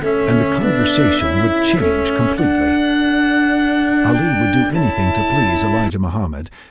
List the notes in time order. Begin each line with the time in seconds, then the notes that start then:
0.00 A3 C#4 A4 E5
0.61 B3 D4
1.19 C#4 E4
1.78 A3 C#4
2.36 D4 F#5
4.13 G5
4.71 C#4 E4 A5